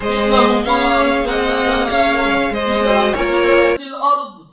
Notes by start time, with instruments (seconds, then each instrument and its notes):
0.00 cello G#3, viola G#4, violin C5 D#5
0.64 cello C#4, violin C#5 F5
1.25 cello C4, violin D#5 F#5
1.90 cello C#4, violin C#5 F5
2.50 cello G#3, violin C5 D#5
2.85 viola F#4
3.13 cello A#3, viola F4, violin A#4 C#5